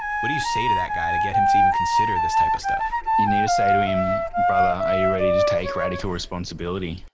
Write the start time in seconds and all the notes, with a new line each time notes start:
0.00 G#5
0.43 A#5
0.88 G#5
1.32 G5
1.72 A#5
2.15 A5
2.63 G5
2.79 A5
2.90 A#5
3.05 A5
3.26 G5
3.46 F5
3.86 E5
4.32 F5
4.77 E5
5.18 D5
5.62 C#5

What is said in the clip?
What do you say to that guy to get him to even consider this type of stuff? You need to say to him, brother, are you ready to take radical responsibility?